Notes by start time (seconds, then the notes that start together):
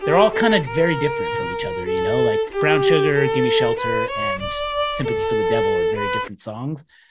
0.00 G4
0.32 A4
0.65 A#4
1.85 A4
2.52 G4
3.14 A4
3.76 B4
4.08 C#5
4.39 D5
5.03 A4
5.95 B4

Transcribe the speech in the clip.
they're all kind of very different from each other, you know? Like Brown Sugar, Gimme Shelter and Sympathy for the Devil are very different songs,